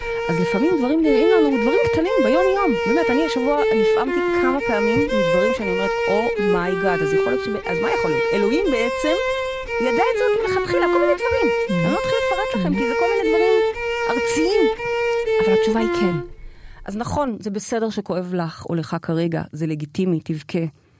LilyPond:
\new Staff \with { instrumentName = "violin" } { \time 4/4 \tempo 4 = 118 ais'2 a'4 ais'4 | c''4 ais'2 a'4 | f'4 ais'4 c''4 ais'4~ | ais'8 gis'8 g'2 ais'4~ |
ais'4 c''2 ais'4 | gis'8 fis'8 f'4 ais'4 c''4~ | c''4 ais'4 a'4 ais'4~ | ais'8 a'8 ais'4 a'4 f'4 | }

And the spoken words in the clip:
אז לפעמים דברים נראים לנו דברים קטנים ביום יום. באמת, אני השבוע נפעמתי כמה פעמים מדברים שאני אומרת, oh my god, אז יכול להיות ש... אז מה יכול להיות? אלוהים בעצם ידע את זה עוד מלכתחילה, כל מיני דברים. אני לא אתחיל לפרט לכם, כי זה כל מיני דברים ארציים. אבל התשובה היא כן. אז נכון, זה בסדר שכואב לך או לך כרגע, זה לגיטימי, תבכה.